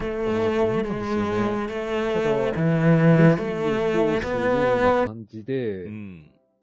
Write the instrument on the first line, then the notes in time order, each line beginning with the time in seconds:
cello
0.00 A3
0.84 G#3
1.69 A3
2.56 E3
3.37 A3
4.23 B3